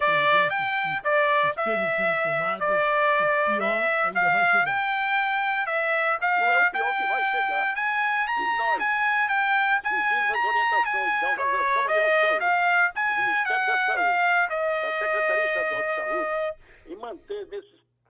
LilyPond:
\new Staff \with { instrumentName = "trumpet" } { \time 4/4 \tempo 4 = 116 d''4 g''4 d''4 e''4~ | e''4 d''2 e''4 | f''4 g''2 e''4 | f''4 g''2 gis''4 |
ais''4 gis''4 g''4 gis''4 | ais''4 gis''4 cis''4 dis''4 | f''4 gis''4 fis''4 f''4 | dis''1 | }